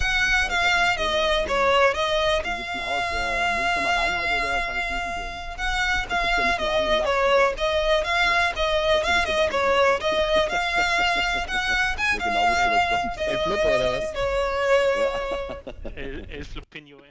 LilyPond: \new Staff \with { instrumentName = "violin" } { \time 4/4 \tempo 4 = 123 fis''4 f''4 dis''4 cis''4 | dis''4 f''2.~ | f''2.~ f''8 fis''8~ | fis''8 f''4 dis''4 cis''4 dis''8~ |
dis''8 f''4 dis''4 f''8 dis''8 cis''8~ | cis''8 dis''4 f''2 fis''8~ | fis''8 gis''8 f''2 dis''4~ | dis''4 cis''2. | }